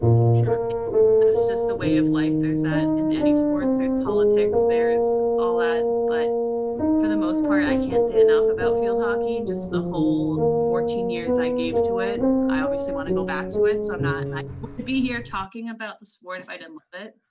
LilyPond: \new Staff \with { instrumentName = "tuba" } { \time 4/4 \tempo 4 = 133 ais,4 ais4 a4 ais4 | dis2 dis'4 d'4 | c'4 gis4 ais2~ | ais2. dis'4~ |
dis'8 d'8 c'8 ais8 a4 ais4~ | ais4 fis8 f8 dis4 ais4~ | ais4 b4 ais4 c'4 | cis'4 fis4 gis4 cis4 | }